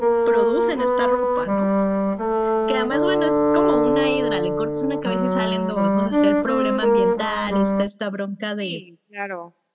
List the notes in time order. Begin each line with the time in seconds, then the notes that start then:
0.00 A#3
0.76 B3
1.45 G3
2.17 A3
2.88 D3
5.03 F#3
5.74 G3
6.10 D4
6.45 C4
6.80 A#3
7.16 G#3
7.49 G3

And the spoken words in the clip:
producen esta ropa, ¿no? Que además, bueno, es como una hidra, le cortas una cabeza y salen dos, ¿no? O sea, está el problema ambiental, está esta bronca de Sí, claro.